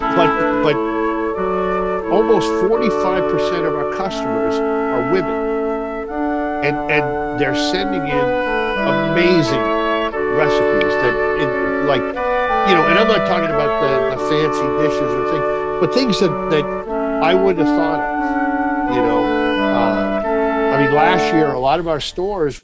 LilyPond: <<
  \new Staff \with { instrumentName = "flute" } { \time 4/4 \tempo 4 = 89 a'8 b'8 cis''4 d''4 cis''4 | d''2 e''2~ | e''4 fis''2.~ | fis''4 e''2 d''4~ |
d''2 fis''8 g''8 e''4~ | e''4 d''2.~ | d''4 e''4 fis''2~ | fis''4 e''2 fis''4 | }
  \new Staff \with { instrumentName = "oboe" } { \time 4/4 e'4 a'2.~ | a'1~ | a'1 | b'2 cis''4 a'4~ |
a'2 d''2 | cis''4 a'2.~ | a'1 | b'2 a'2 | }
  \new Staff \with { instrumentName = "clarinet" } { \time 4/4 cis'8 d'8 e'4 fis'4 e'4 | fis'2 cis'2~ | cis'4 d'2.~ | d'4 e'2 fis'4~ |
fis'2 b'2 | a'8 g'8 fis'2.~ | fis'4 cis'4 d'2~ | d'2 cis'4 a4 | }
  \new Staff \with { instrumentName = "bassoon" } { \time 4/4 a2 fis4 a4 | d2 a2~ | a4 d'4 d4 d'8 cis'8 | b8 a8 g4 a4 d4~ |
d4 cis'4 b8 a8 g4 | a4 d2. | fis4 a4 d'4 cis'4 | b8 a8 g4 a4 d4 | }
>>